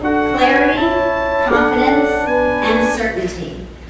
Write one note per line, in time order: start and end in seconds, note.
0.00 0.75 D4
0.00 0.76 F#4
0.00 0.38 A4
0.00 0.40 F#5
0.38 0.75 B4
0.38 0.76 G#5
0.75 1.52 C#4
0.75 1.51 E4
0.75 1.50 C#5
0.75 1.51 A5
1.50 1.89 D4
1.50 2.97 D4
1.50 2.22 A4
1.50 2.27 F#5
1.90 2.25 C#4
2.22 2.97 B3
2.22 2.97 B4
2.22 2.97 G#5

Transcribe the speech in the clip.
clarity, confidence, and certainty.